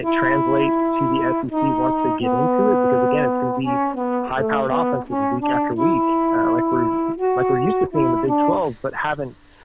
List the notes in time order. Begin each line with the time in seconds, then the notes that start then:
0.00 E4
1.49 D#4
2.19 B3
3.61 C#4
3.94 B3
4.33 A3
4.68 B3
5.06 C#4
5.39 D4
5.73 E4
7.15 F#4
7.90 E4
8.25 D4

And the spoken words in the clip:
it translate to the SEC once they get into it? Because again, it's going to be high-powered offenses week after week, uh, like we're like we're used to seeing in the Big 12, but haven't